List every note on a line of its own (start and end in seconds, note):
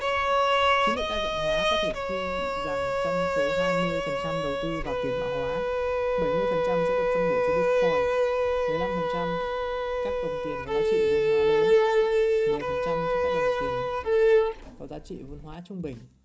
0.00 0.96 C#5
0.96 1.93 D#5
1.93 4.83 C#5
4.86 10.66 B4
10.66 12.59 A4
12.60 14.04 B4
14.04 14.52 A4